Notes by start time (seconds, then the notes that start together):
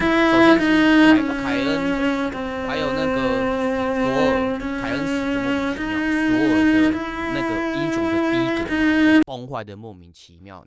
0.00 E4
0.58 D#4
1.16 C#4
2.32 C4
4.60 C#4
5.76 D#4
6.92 E4
8.69 D#4